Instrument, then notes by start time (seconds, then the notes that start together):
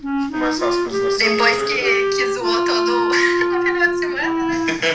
clarinet
0.00 C#4
0.29 D#4
0.58 F4
0.89 G4
1.19 G#4
1.81 G4
2.40 F4
4.19 E4